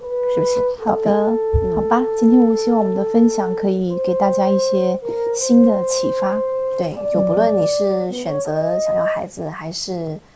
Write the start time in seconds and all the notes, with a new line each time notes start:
0.00 B4
0.78 A4
3.88 C5
5.02 A#4
5.39 C5
6.95 D5
8.09 B3
8.26 C#5
8.45 D#5